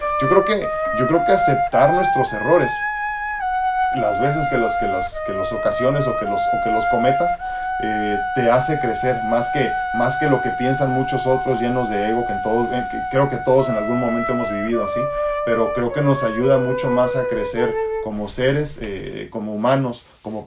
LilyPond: \new Staff \with { instrumentName = "flute" } { \time 4/4 \tempo 4 = 106 d''4 dis''4 f''4 g''4 | gis''2 fis''4 f''4~ | f''4 dis''2 f''4~ | f''4 fis''2.~ |
fis''1~ | fis''1 | e''2 d''2 | cis''4 b'2 a'4 | }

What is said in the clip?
Yo, creo que, yo creo que aceptar nuestros errores, las veces que los, que los, que los ocasiones o que los, o que los cometas, eh, te hace crecer más que, más que lo que piensan muchos otros llenos de ego, que, en todos, que creo que todos en algún momento hemos vivido así, pero creo que nos ayuda mucho más a crecer como seres, eh, como humanos, como